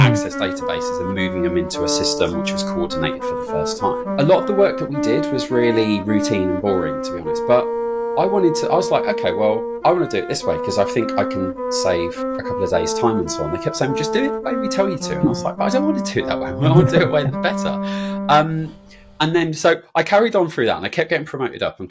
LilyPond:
\new Staff \with { instrumentName = "bassoon" } { \time 4/4 \tempo 4 = 104 d'8 cis'8 b4 fis4 d4 | g4 c'8 b8 a8 b8 g8 c'8~ | c'8 d'4 dis'4 d'4 c'8~ | c'8 ais2.~ ais8~ |
ais4 f'4 b4 c'4 | b4 c'8 b8 a4 e'4 | a4 c'4 f4 g4 | c4 c'4 g2 | }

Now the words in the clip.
access databases and moving them into a system which was coordinated for the first time. A lot of the work that we did was really routine and boring, to be honest. But I wanted to, I was like, okay, well, I want to do it this way because I think I can save a couple of days' time and so on. They kept saying, just do it the way we tell you to. And I was like, but I don't want to do it that way. I want to do it way better. Um, and then, so I carried on through that and I kept getting promoted up and